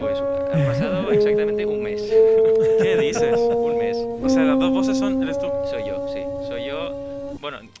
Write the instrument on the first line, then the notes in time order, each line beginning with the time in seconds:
tuba
0.00 C#4
1.03 G#3
2.08 A3
3.15 A#3
4.22 C4
5.25 C#4